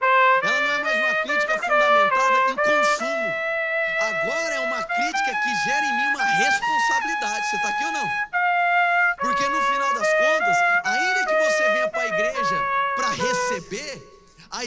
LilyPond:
\new Staff \with { instrumentName = "trumpet" } { \time 4/4 \tempo 4 = 141 c''4 d''4 dis''4 d''8 dis''16 f''16 | d''4 c''4 d''4 e''4~ | e''2.~ e''8 f''8 | g''8 gis''2 g''4 ais''8~ |
ais''8 gis''2. f''8~ | f''4. cis''2 dis''8~ | dis''8 f''4 fis''4 dis''4. | e''8 dis''8 cis''2 b'4 | }